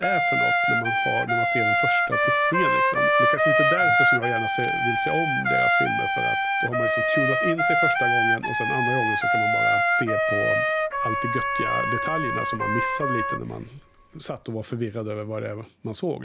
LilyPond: \new Staff \with { instrumentName = "trumpet" } { \time 4/4 \tempo 4 = 143 f''2 g''4 f''4~ | f''4 d''4 c''4 d''4 | dis''4 f''4 g''2~ | g''4 f''4 g''2 |
dis''2 f''4 g''4 | gis''2 f''2 | dis''2 cis''2~ | cis''2 c''4 cis''4 | }